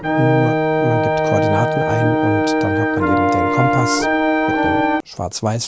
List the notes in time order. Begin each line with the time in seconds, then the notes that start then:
0.00 D#3 D#4 A#4 G5
2.01 D#4
2.99 D4 F4 F5
4.01 D#4 G5
4.55 D4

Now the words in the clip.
nur man gibt Koordinaten ein und dann hat man eben den Kompass mit einem schwarz-weiß